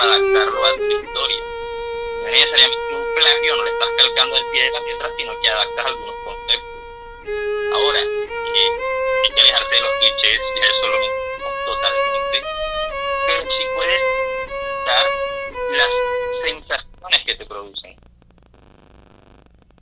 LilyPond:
\new Staff \with { instrumentName = "violin" } { \time 4/4 \tempo 4 = 116 g'4 c''8 gis'8 ais'2~ | ais'1~ | ais'1~ | ais'2 gis'2 |
ais'4 c''4 cis''2 | c''2 cis''2 | dis''4 cis''4 c''2 | cis''2 b'2 | }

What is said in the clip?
adaptarlo a tu historia no es necesariamente un plagio, no le estás calcando el pie de la letra, sino que adaptas algunos conceptos. Ahora, eh, hay que alejarse de los clichés, ya eso lo mencionamos totalmente, pero si puedes dar las sensaciones que te producen.